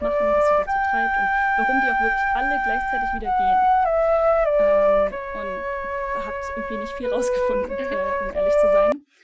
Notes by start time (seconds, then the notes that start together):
0.00 D5
0.66 G5
3.21 F#5
3.84 E5
4.45 D5
5.11 C#5
7.02 B4
7.68 C#5
8.34 D5